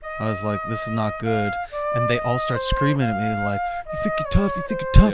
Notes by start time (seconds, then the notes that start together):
0.01 D#5
1.24 F5
1.71 D5
2.12 D#5
2.54 C5
2.99 F5
3.85 D#5
4.25 C#5
4.68 C5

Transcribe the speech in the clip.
I was like, this is not good. And they all start screaming at me like, you think you're tough? You think you're tough?